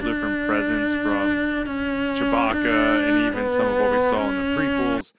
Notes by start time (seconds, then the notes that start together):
0.00 D4
1.66 C#4
2.52 D4
3.33 B3
4.17 C#4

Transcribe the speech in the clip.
different presence from Chewbacca and even some of what we saw in the prequels.